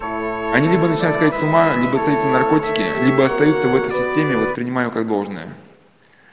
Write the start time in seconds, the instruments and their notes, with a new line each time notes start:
0.00 bassoon A2, horn E4, flute A4, trumpet C#5
0.65 bassoon A3
0.99 trumpet D5
1.29 bassoon G#3, flute B4, trumpet E5
1.94 bassoon A3, flute A4, trumpet C#5
2.58 horn A4, flute C#5, trumpet E5
2.94 horn G4
3.25 bassoon A#3, horn F#4, trumpet F#5
3.90 bassoon B3, flute B4, trumpet D5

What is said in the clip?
они либо начинают сходить с ума, либо садятся на наркотики, либо остаются в этой системе, воспринимая как должное.